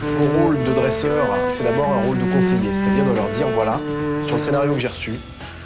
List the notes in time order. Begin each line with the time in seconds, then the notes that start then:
0.00 D3
0.52 A3
1.07 B3
1.57 A3
1.84 G3
2.13 F#3
2.62 G3
3.18 A3
3.74 D3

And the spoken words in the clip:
Mon rôle de dresseur, c'est d'abord un rôle de conseiller, c'est-à-dire de leur dire voilà, sur le scénario que j'ai reçu,